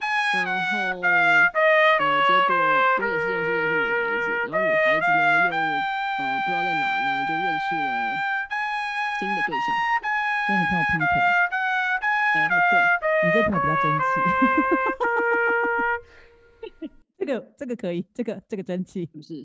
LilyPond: \new Staff \with { instrumentName = "trumpet" } { \time 4/4 \tempo 4 = 120 gis''4 fis''4 f''4 dis''4 | cis''4 c''4 ais'2~ | ais'4 dis''4 f''4 g''4~ | g''1~ |
g''4 gis''2 ais''4 | gis''2 f''4 fis''4 | gis''4 f''4 dis''4 cis''4 | c''2 ais'2 | }